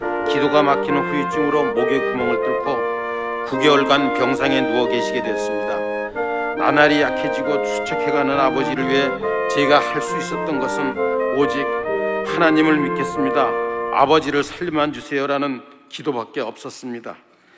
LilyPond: <<
  \new Staff \with { instrumentName = "trumpet" } { \time 4/4 \tempo 4 = 137 ais'2 c''4 d''4 | dis''4 f''8 dis''8 d''2 | c''4 f''4 g''4 ais''4 | gis''2 f''4 g''4~ |
g''4 f''2 g''4 | f''4 dis''4 d''4 c''4 | ais'4 f''8 dis''8 d''4 dis''4 | c''2 d''2 | }
  \new Staff \with { instrumentName = "horn" } { \time 4/4 f'4 g'8 ais'4 a'8 ais'4~ | ais'4 c''4 ais'2 | g'8 a'8 ais'2. | c''2 ais'2 |
c''2 ais'2 | a'8 b'8 c''4. ais'4 a'8 | g'4 c''4 ais'2~ | ais'4 a'4 ais'2 | }
  \new Staff \with { instrumentName = "trombone" } { \time 4/4 d'2 f'2 | g'4 f'2. | dis'4 f'4 dis'2~ | dis'2 d'4 dis'4~ |
dis'2 d'4 dis'8 d'8 | c'4 f'2~ f'8 dis'8 | d'4 c'4 f'4 dis'4 | g'4 f'2. | }
  \new Staff \with { instrumentName = "tuba" } { \time 4/4 ais8 a8 g4 f4 ais4 | a8 g8 a4 ais2 | c'4 d'4 dis'4 g4 | gis2 ais4 dis'8 d'8 |
c'8 ais8 gis4 ais4 dis4 | f8 g8 a4 ais4 f4 | g4 a4 ais4 g4 | dis4 f4 ais2 | }
>>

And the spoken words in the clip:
기도가 막히는 후유증으로 목에 구멍을 뚫고 9개월간 병상에 누워 계시게 되었습니다. 나날이 약해지고 추척해가는 아버지를 위해 제가 할 수 있었던 것은 오직 하나님을 믿겠습니다. 아버지를 살려만 주세요라는 기도밖에 없었습니다.